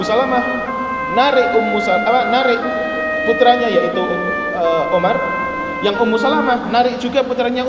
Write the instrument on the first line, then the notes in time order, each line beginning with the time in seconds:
trumpet
0.00 D#5
0.66 C5
1.31 F5
2.61 D#5
3.93 D5
4.64 C5
5.93 A#4